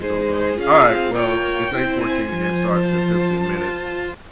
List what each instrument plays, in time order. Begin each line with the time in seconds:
0.00 cello G#3, viola D#4, violin G#4 C5
0.55 cello C#4, viola F4, violin F5
0.85 cello C4
1.14 cello A#3, violin C#5 G5
1.71 cello C4, viola E4, violin C5
1.99 violin G#5
2.28 cello F3, viola F4
2.75 violin A5
3.58 cello F4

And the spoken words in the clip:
it goes on. All right, well it's 8:14. The game starts in 15 minutes.